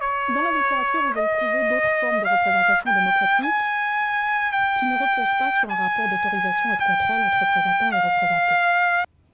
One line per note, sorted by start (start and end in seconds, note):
0.00 1.13 C#5
1.15 2.24 D#5
2.24 2.80 F5
2.85 3.42 G5
3.42 4.51 G#5
4.51 5.64 G5
5.68 6.79 G#5
6.79 7.91 G5
7.91 9.05 F5